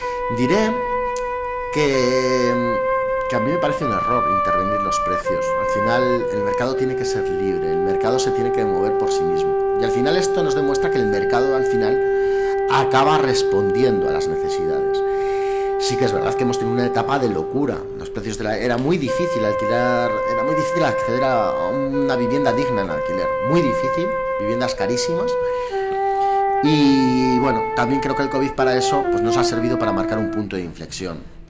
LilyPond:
\new Staff \with { instrumentName = "flute" } { \time 4/4 \tempo 4 = 63 b'2 c''2 | d''4. c''4 b'8 g'4~ | g'1~ | g'1~ |
g'1 | c''2. b'4 | c''2 b'4 g'4 | a'2 g'8 f'8 e'4 | }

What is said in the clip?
diré que a mí me parece un error intervenir los precios. Al final el mercado tiene que ser libre, el mercado se tiene que mover por sí mismo. Y al final esto nos demuestra que el mercado al final acaba respondiendo a las necesidades. sí que es verdad que hemos tenido una etapa de locura. Los precios de la, era muy difícil alquilar, era muy difícil acceder a una vivienda digna en alquiler, muy difícil, viviendas carísimas. Y bueno, también creo que el COVID para eso pues nos ha servido para marcar un punto de inflexión.